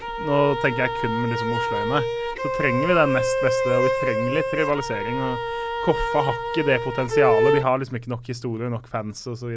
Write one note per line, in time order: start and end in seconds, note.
0.00 2.35 A#4
2.37 4.72 C5
4.73 7.09 A#4
7.09 7.63 A4